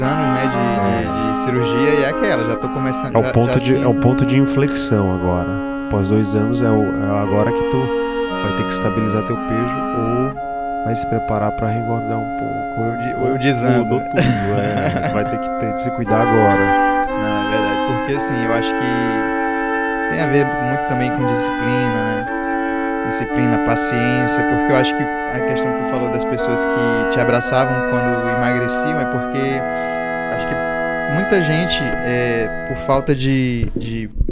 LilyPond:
<<
  \new Staff \with { instrumentName = "flute" } { \time 4/4 \tempo 4 = 58 gis'4 dis''2 f''4~ | f''1 | dis''2 f''2~ | f''2.~ f''8 g''8~ |
g''8 gis''4 g''2 fis''8~ | fis''8 g''2 fis''4.~ | fis''8 e''2 dis''4.~ | dis''8 e''2.~ e''8 | }
  \new Staff \with { instrumentName = "oboe" } { \time 4/4 dis'4 gis'2.~ | gis'2. ais'4~ | ais'4 gis'2.~ | gis'2.~ gis'8 g'8~ |
g'8 c''4 a'2~ a'8~ | a'8 b'4 a'2~ a'8~ | a'4. fis'2~ fis'8~ | fis'8 gis'2.~ gis'8 | }
  \new Staff \with { instrumentName = "clarinet" } { \time 4/4 c'8 ais8 c'8 cis'8 dis'8 c'8 cis'4~ | cis'1~ | cis'4 c'4 cis'2~ | cis'2.~ cis'8 d'8~ |
d'8 dis'4 e'2 d'8~ | d'4. e'4 d'4.~ | d'8 c'4 cis'4 b4.~ | b1 | }
  \new Staff \with { instrumentName = "bassoon" } { \time 4/4 gis8 g8 gis8 ais8 c'8 gis8 cis'4~ | cis'4 cis4 cis'4 ais4 | fis4 gis4 cis2~ | cis2~ cis8 c'4 b8~ |
b8 c'4 cis'2 d'8~ | d'8 b4 cis'4 d'4.~ | d'8 a4 ais4 b4 b,8~ | b,8 e2.~ e8 | }
>>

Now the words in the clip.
anos, né, de, é. de, de, cirurgia e é aquela. Já tô começando. É o, já, ponto já de, é o ponto de inflexão agora. Após dois anos, é, o, é agora que tu vai ter que estabilizar teu peso ou vai se preparar para regordar um pouco. Ou, de, ou, ou desando. tudo, é, vai ter que ter, se cuidar agora. Não, é verdade. Porque assim, eu acho que tem a ver muito também com disciplina, né? Disciplina, paciência, porque eu acho que a questão que tu falou das pessoas que te abraçavam quando emagreciam é porque acho que muita gente, é, por falta de, de,